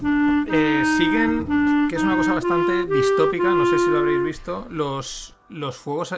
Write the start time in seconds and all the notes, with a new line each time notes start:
0.00 D4
0.46 D#4
1.46 D4
1.91 D#4
2.40 F4
2.87 G4
3.36 F4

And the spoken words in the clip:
Eh, siguen, que es una cosa bastante distópica, no sé si lo habréis visto, los, los, fuegos,